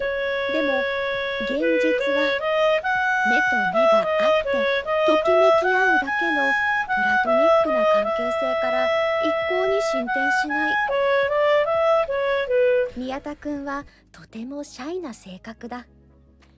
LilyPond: \new Staff \with { instrumentName = "clarinet" } { \time 4/4 \tempo 4 = 149 cis''1 | b'4 cis''4 dis''4 fis''4~ | fis''4~ fis''16 e''8. dis''4 cis''4 | dis''4 e''4 fis''4 gis''4~ |
gis''4 fis''4 e''4 dis''4 | e''1~ | e''4 fis''4 gis''4 cis''4 | d''4 e''4 cis''4 b'4 | }